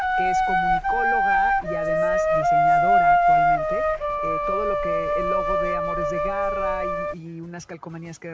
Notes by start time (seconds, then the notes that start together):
0.00 F#5
0.83 G5
1.63 D#5
2.42 F5
3.56 D#5
3.99 D5